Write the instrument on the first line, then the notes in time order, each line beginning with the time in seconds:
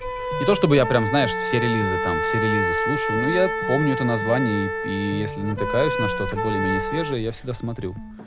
oboe
0.00 B4
0.82 A4
5.56 B4
6.35 A4